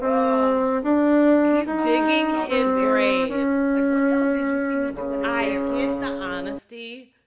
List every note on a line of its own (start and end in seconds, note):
0.00 0.82 C4
0.83 1.65 D4
1.66 2.48 D#4
2.49 3.28 C4
3.28 4.92 C#4
4.94 6.59 C#3